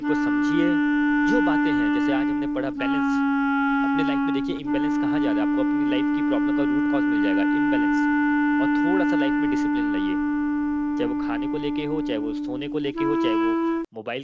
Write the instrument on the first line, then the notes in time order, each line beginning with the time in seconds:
clarinet
0.00 D4
2.75 C#4
4.62 D4
12.94 E4